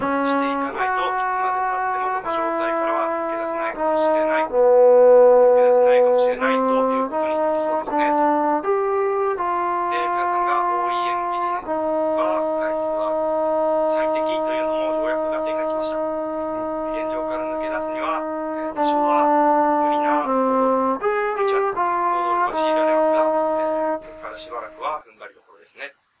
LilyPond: \new Staff \with { instrumentName = "trombone" } { \time 4/4 \tempo 4 = 80 cis'4 fis'2 e'4~ | e'4 dis'4 b2~ | b8 c'4 dis'4 d'4 g'8~ | g'8 f'2. dis'8~ |
dis'1~ | dis'1~ | dis'4 d'2 c'4 | gis'8 g'8 f'4 dis'2 | }